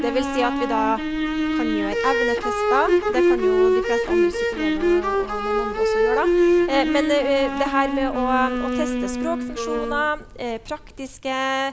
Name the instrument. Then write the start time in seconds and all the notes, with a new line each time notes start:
viola
0.00 C#4
0.97 D#4
1.91 A#4
2.41 G#4
2.87 F4
3.01 G#4
3.15 F4
3.38 F#4
3.83 A#4
4.08 F4
4.33 A#4
4.56 D#4
4.80 F4
5.02 G4
5.28 G#4
5.74 A4
6.22 F4
6.69 D#4
7.19 C#4
8.12 B3
9.55 A#3